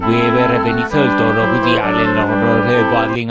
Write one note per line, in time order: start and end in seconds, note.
0.00 0.43 A2
0.00 0.88 C4
0.00 0.66 E4
0.00 0.88 A4
0.47 0.90 A3
0.66 0.89 F#4
0.88 1.36 G3
0.88 1.37 D4
0.88 1.80 G4
0.88 1.34 B4
1.37 1.59 F#3
1.37 1.81 E4
1.37 1.82 C5
1.59 1.81 E3
1.80 2.28 F#3
1.80 2.72 D4
1.80 2.26 A4
1.80 2.05 D5
2.05 2.25 C5
2.25 2.72 G3
2.25 3.16 G4
2.25 2.71 B4
2.72 3.16 C3
2.72 3.16 E4
2.72 2.94 A4
2.94 3.06 B4
3.07 3.16 C5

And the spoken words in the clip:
Weaver, Benicio del Toro, Woody Allen, de Boadling,